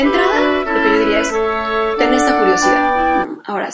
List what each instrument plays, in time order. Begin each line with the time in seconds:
0.00 bassoon E4, clarinet G4, oboe B4, flute E5
0.32 bassoon D4, clarinet F#4
0.64 bassoon C#4, clarinet E4, oboe A4
1.00 oboe B4
1.29 bassoon A3, clarinet A4, oboe C#5
1.96 bassoon D4, oboe D5, flute F#5
2.58 bassoon B3, clarinet D4, flute G5
2.94 clarinet E4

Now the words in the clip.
entrada, lo que yo diría es, ten esta curiosidad. Ahora,